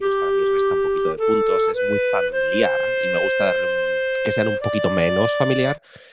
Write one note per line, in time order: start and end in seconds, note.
0.01 1.16 G4
1.17 1.74 A4
1.74 2.31 B4
2.31 4.60 C5
4.60 5.76 D5